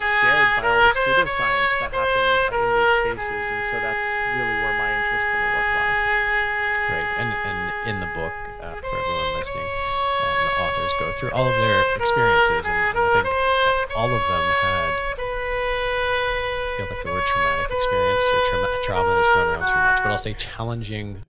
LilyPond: \new Staff \with { instrumentName = "oboe" } { \time 4/4 \tempo 4 = 95 gis'4 ais'8 c''8 cis''4 c''4 | ais'4 gis'2.~ | gis'1~ | gis'2 c''4 cis''4~ |
cis''2 c''4 ais'4 | gis'8 ais'8 c''4 cis''2 | b'2. cis''4 | b'2 ais'4 fis'4 | }